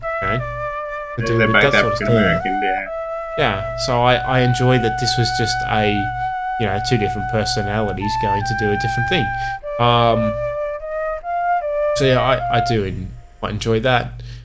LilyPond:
\new Staff \with { instrumentName = "flute" } { \time 4/4 \tempo 4 = 150 e''4 d''2 cis''4 | d''4 e''4 fis''4 e''4~ | e''2 fis''2~ | fis''1~ |
fis''1 | a''4 g''2. | d''2. dis''4 | f''4 d''4 dis''4 f''4 | }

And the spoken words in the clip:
you know to They're do they're with that sort of stuff. Yeah. Yeah, so I I enjoy that this was just a you know two different personalities going to do a different thing. Um. So yeah, I I do quite enjoy that.